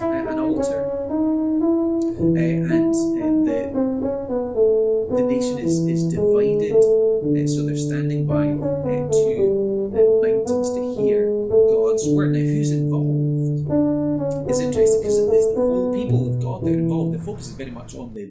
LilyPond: \new Staff \with { instrumentName = "tuba" } { \time 4/4 \tempo 4 = 112 e'8 dis'8 cis'4 dis'4 e'4 | e4 e'4 dis'8 cis'8 c'8 cis'8 | b8 a4 b4 e4 gis8~ | gis8 a4 d2 d'8 |
cis'8 b8 a8 g4 a4 b8~ | b8 gis4 a4 d4.~ | d4. d'4 cis'8 b8 a8 | gis8 a8 b4 b,4 e4 | }